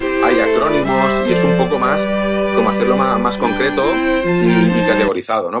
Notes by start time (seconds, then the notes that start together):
0.00 C4 E4 G4 C5
0.23 B3
0.39 A3 A4
0.65 F4 B4 D5
0.83 G3 G4 C5 E5
1.26 F3 A4 D5
1.68 G3 G4 B4
3.38 D4 G5
3.81 C4 E4 C5
4.22 F3 F4 A5
4.46 A#4 G5
4.65 C5 A5
4.71 D#4
4.88 G3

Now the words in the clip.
hay acrónimos y es un poco más como hacerlo más, más concreto y, y categorizado, ¿no?